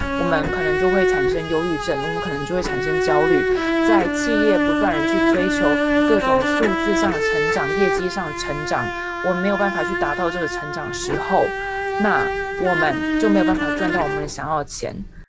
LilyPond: \new Staff \with { instrumentName = "cello" } { \time 4/4 \tempo 4 = 135 cis'4 fis'2 gis'4~ | gis'2 fis'2 | e'4 d'2 e'4 | d'2 c'8 d'8 e'4 |
a'4 g'4 f'2~ | f'1~ | f'4 g'2.~ | g'8 f'8 dis'4. d'8 dis'16 f'16 g'8 | }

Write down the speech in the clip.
我们可能就会产生忧郁症，我们可能就会产生焦虑。在企业不断地去追求各种数字上的成长、业绩上的成长，我们没有办法去达到这个成长时候，那我们就没有办法赚到我们想要的钱。